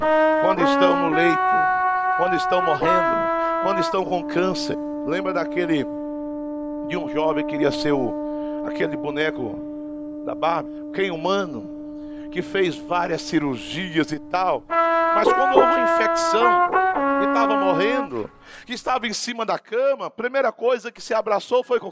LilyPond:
\new Staff \with { instrumentName = "trombone" } { \time 4/4 \tempo 4 = 106 dis'4 cis'4 fis'2~ | fis'4 e'2 d'4~ | d'1~ | d'1~ |
d'1~ | d'1~ | d'2 e'4 fis'8 e'8~ | e'4 f'8 fis'8 cis'2 | }